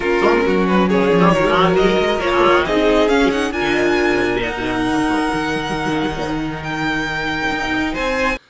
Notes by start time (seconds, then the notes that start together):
0.00 A#3 C#4 F4 A#4
0.24 G#3
0.45 F#3 F#4
0.67 B4
0.88 G#4 C#5
1.10 F3
1.32 D#3 F#4 A#4
1.56 F3
1.74 F#3 D#5
1.98 G#3
2.20 A#3 F4 C#5
2.65 C4 D#4 G#4 D#5
3.08 C#4 F5
3.30 D#4 F#5
3.51 D4 F4 A#4 G#5
4.40 D#4 F#5
5.33 D#3
6.62 G5
7.50 D#4
7.92 C4 C5 G#5